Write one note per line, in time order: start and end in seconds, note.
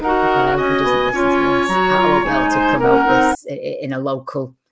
0.00 0.56 D#4
0.00 1.13 F#4
0.00 0.57 A#4
0.00 0.57 F#5
0.57 0.83 C#4
0.57 1.12 D#5
0.57 1.68 G#5
0.83 1.11 B3
1.12 1.68 C#4
1.12 1.68 F4
1.12 2.50 C#5
1.68 2.23 F#3
1.68 1.97 F#4
1.68 2.23 A#5
1.97 2.25 F4
2.24 2.77 G#3
2.24 2.80 D#4
2.24 2.80 G#5
2.50 2.78 C5
2.77 3.05 A#3
2.77 3.05 C#4
2.77 3.35 A#4
2.77 3.35 F#5
3.05 3.34 C4
3.05 3.33 D#4